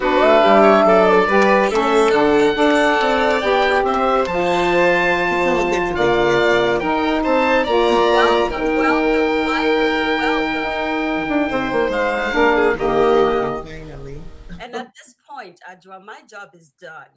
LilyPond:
<<
  \new Staff \with { instrumentName = "oboe" } { \time 4/4 \tempo 4 = 141 b'4. cis''8 d''2 | e''4 fis''2. | g''4 e''4 a''2~ | a''2 f''2 |
g''4 a''4 ais''2 | g''1~ | g''1 | f''2 dis''2 | }
  \new Staff \with { instrumentName = "violin" } { \time 4/4 fis'4 g'4 a'4 b'4 | a'2 d''2~ | d''4 c''2.~ | c''2 d''2 |
ais'4 c''4 d''2 | ais'1~ | ais'2. c''4~ | c''4 ais'8 gis'8 g'2 | }
  \new Staff \with { instrumentName = "saxophone" } { \time 4/4 d'2. g'4 | cis'4 d'4 a'2 | g'2 f'2~ | f'1 |
dis'2 f'2 | dis'1~ | dis'1~ | dis'4 d'4 ais2 | }
  \new Staff \with { instrumentName = "bassoon" } { \time 4/4 b8 a8 g4 fis4 g4 | a4 d4 d'4 c'4 | b4 c'4 f2~ | f2 ais2 |
dis'4 c'4 ais2 | dis1~ | dis4 dis'4. d'8 c'8 ais8 | gis4 ais4 dis2 | }
>>